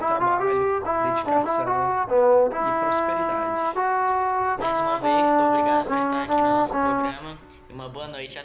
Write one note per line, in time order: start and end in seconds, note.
0.00 0.20 E4
0.20 0.40 F4
0.40 0.82 G4
0.85 1.25 E4
1.25 1.45 D4
1.45 1.66 E4
1.66 2.08 F#4
2.09 2.51 B3
2.51 3.75 E4
3.75 4.59 F#4
4.60 5.01 E4
5.01 5.85 D4
5.88 6.27 C#4
6.27 6.69 D4
6.72 7.14 C#4